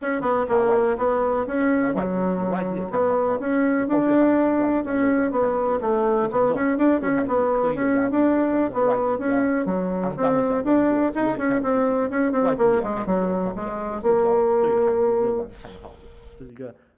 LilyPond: \new Staff \with { instrumentName = "bassoon" } { \time 4/4 \tempo 4 = 124 cis'8 b8 ais4 b4 cis'4 | fis2 b4 cis'4 | d'2 cis'4 b4 | a4 b8 cis'8 d'8 cis'8 b4 |
cis'8. d'4~ d'16 b4 cis'4 | fis4 c'4 d'4 dis'8 cis'8 | c'4 cis'8 c'8 ais8 gis8 fis4 | gis4 ais2. | }